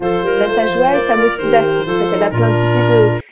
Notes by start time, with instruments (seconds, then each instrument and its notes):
0.00 tuba F3, horn F4, clarinet A4, oboe C5
0.22 tuba G3, clarinet A#4
0.47 tuba A3, clarinet C5
0.66 tuba F3
0.93 tuba A#3, oboe D5
1.17 clarinet A#4
1.38 tuba D#3, horn G4, oboe C5
1.85 tuba F3, horn F4, clarinet A4
2.09 horn D#4
2.30 tuba A#2, horn D4, clarinet F4, oboe A#4